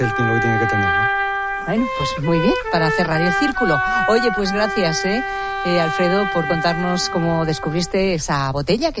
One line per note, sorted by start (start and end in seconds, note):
0.00 1.75 G4
1.75 2.19 C5
2.22 2.64 B4
2.64 3.08 A4
3.10 3.53 G4
3.53 4.42 F#4
4.44 7.97 G4